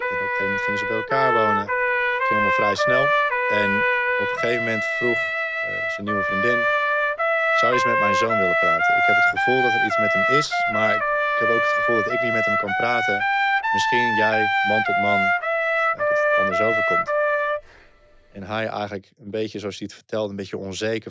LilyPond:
\new Staff \with { instrumentName = "trumpet" } { \time 4/4 \tempo 4 = 109 b'2 a'4 b'4 | c''4 d''4 b'2 | e''2. d''4~ | d''4 e''4 c''4 e''4 |
f''4 g''4 e''4 f''8 e''8 | d''2 e''4 fis''4 | g''8. a''4~ a''16 g''4 f''4 | e''4 d''4 e''4 d''4 | }